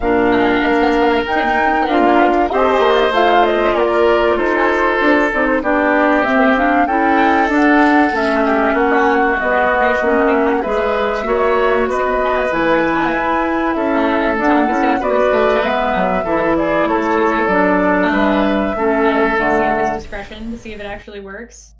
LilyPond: <<
  \new Staff \with { instrumentName = "flute" } { \time 4/4 \tempo 4 = 96 f''2 g''4 f''4 | dis''4 f''8 dis''8 d''4 c''4~ | c''8 d''16 c''16 d''4 e''8 f''8 g''4 | fis''4 e''4 fis''4 dis''4~ |
dis''8 e''16 fis''16 e''2 dis''4 | gis''2 e''4 fis''4 | d''4 e''4. d''8 cis''4 | d''4 e''2 fis''4 | }
  \new Staff \with { instrumentName = "oboe" } { \time 4/4 ais'1 | c''2 ais'4 a'4~ | a'4 g'2 a'4~ | a'4. g'8 fis'2~ |
fis'4 b'4 cis''4 b'4~ | b'2 a'2 | b'2 a'8 gis'8 a'4~ | a'4 b'4 a'2 | }
  \new Staff \with { instrumentName = "clarinet" } { \time 4/4 d'2 dis'4 f'4 | g'4 f'2.~ | f'8 dis'8 d'4 c'8 d'8 e'4 | d'4 cis'2 b4 |
cis'4 gis'4 fis'2 | e'2. d'8 e'8 | fis'4 b4 e'2 | d'2 cis'4 a4 | }
  \new Staff \with { instrumentName = "bassoon" } { \time 4/4 ais,4 ais4 dis'4 d'4 | c'8 ais8 a4 ais4 dis'4 | d'8 c'8 b4 c'4 cis'4 | d'4 a4 ais4 b4 |
ais4 gis4 ais4 b4 | e4 e'4 cis'4 d'8 cis'8 | b8 a8 gis8 fis8 e4 a4 | fis4 g4 a4 d4 | }
>>